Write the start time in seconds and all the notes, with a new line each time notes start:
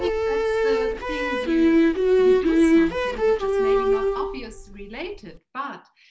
0.00 A4
1.01 B4
1.46 E4
1.95 F#4
2.44 E4
2.91 B4
3.17 A4
3.39 G4